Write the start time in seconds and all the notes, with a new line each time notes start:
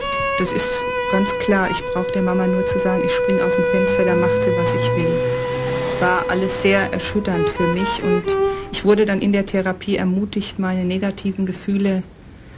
0.00 C#5
0.45 B4
1.63 A#4
1.80 B4
7.31 G#4
7.55 B4
7.76 A#4
8.00 G#4
8.24 G4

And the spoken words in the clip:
das ist ganz klar, ich brauche der Mama nur zu sagen, ich springe aus dem Fenster, da macht sie, was ich will. War alles sehr erschütternd für mich und ich wurde dann in der Therapie ermutigt, meine negativen Gefühle